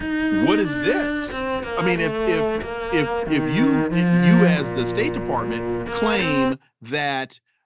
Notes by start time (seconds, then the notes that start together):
0.00 D#4
0.64 D4
1.31 C4
1.63 A#3
1.96 A3
2.61 A#3
3.26 D#3
3.90 F3
4.59 A#2
5.86 A#3
6.21 C4